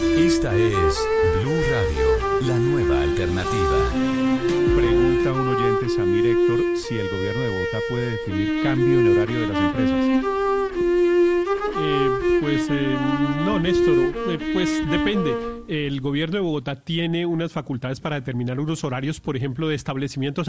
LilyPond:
\new Staff \with { instrumentName = "viola" } { \time 4/4 \tempo 4 = 123 e'4 f'8 g'8 a'4 ais'4 | a'8 g'8 f'2 g'4 | c'4 f'2 g'4 | f'2 ais'2~ |
ais'4 dis'4 f'4 dis'8 d'8 | c'4 g'4 f'4. g'16 gis'16 | g'4 f'8 dis'8 d'2 | f'4 ais8 dis'4 d'8 ais4 | }